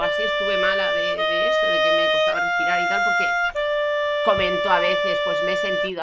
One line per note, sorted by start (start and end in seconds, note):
0.00 1.17 D5
1.17 2.33 D#5
2.33 3.51 F5
3.54 5.89 D5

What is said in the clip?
así estuve mala de, de eso, de que me costaba respirar y tal, porque comento a veces, pues me he sentido